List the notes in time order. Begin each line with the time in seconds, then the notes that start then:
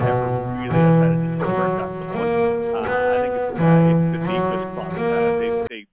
0.00 B2
0.71 E3
1.44 F#3
2.14 A#3
2.86 B3
3.58 E3
4.25 F#3
4.96 A#3